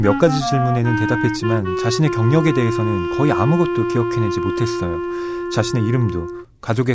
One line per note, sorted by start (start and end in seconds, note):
0.01 0.21 C#4
0.24 0.39 C4
0.39 0.79 A#3
0.82 1.39 D#4
1.39 1.60 F4
1.61 2.02 F#4
2.02 6.45 F4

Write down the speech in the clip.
몇 가지 질문에는 대답했지만 자신의 경력에 대해서는 거의 아무것도 기억해내지 못했어요. 자신의 이름도, 가족에